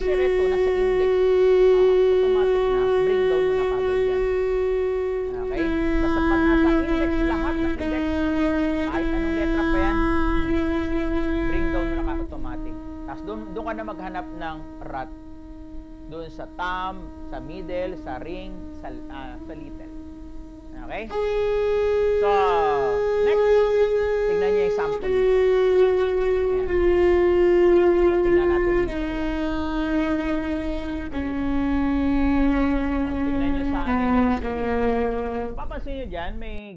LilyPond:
\new Staff \with { instrumentName = "viola" } { \time 4/4 \tempo 4 = 54 fis'1~ | fis'4 e'2 dis'4 | e'2. dis'4~ | dis'1~ |
dis'2. gis'4~ | gis'2~ gis'8 fis'4. | f'2 dis'2 | cis'2~ cis'8 b8 ais4 | }